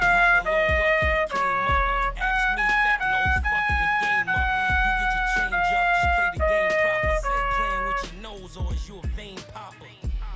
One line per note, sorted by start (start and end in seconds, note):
0.00 0.42 F5
0.45 1.29 D#5
1.30 2.14 C#5
2.19 2.56 F#5
2.56 2.99 G#5
2.99 3.41 F#5
3.43 4.26 G#5
4.26 5.50 F#5
5.50 6.35 F5
6.39 7.22 D#5
7.22 8.07 C#5